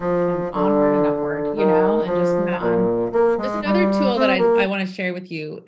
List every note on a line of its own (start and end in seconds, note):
0.00 0.51 F3
0.54 1.56 D3
1.56 2.05 D#3
2.05 2.57 F3
2.60 3.12 A#2
3.12 3.37 A#3
3.37 3.63 G#3
3.64 4.15 G3
4.15 4.37 C4
4.37 4.63 A#3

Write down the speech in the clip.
And onward and upward, you know, and just move yeah. on. There's another tool that I, I want to share with you.